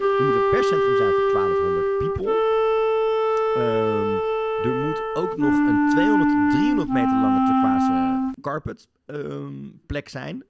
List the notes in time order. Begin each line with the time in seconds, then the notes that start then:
0.00 G4
2.24 A4
5.37 D4
6.85 C4